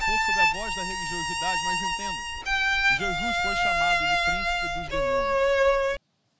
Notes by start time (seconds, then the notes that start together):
0.00 A5
0.53 A#5
2.45 G5
2.99 F5
4.90 C#5